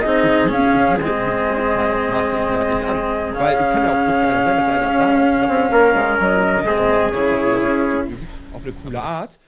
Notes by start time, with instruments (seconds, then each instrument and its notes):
0.00 bassoon C4, cello D#4, trumpet G#4, flute D#5
0.48 cello C#4, bassoon C#4, flute F5
0.99 bassoon G#3, cello C4, flute D#5
3.34 bassoon C#3, cello C#4, flute F5
4.76 bassoon C#4
5.48 bassoon C4
5.70 bassoon A#3, trumpet A#4
5.94 bassoon G#3
6.19 bassoon F#3, flute D#5
6.63 bassoon G#3, cello C4, trumpet G#4
7.11 bassoon C#3, cello E4, flute C#5
7.61 bassoon C#4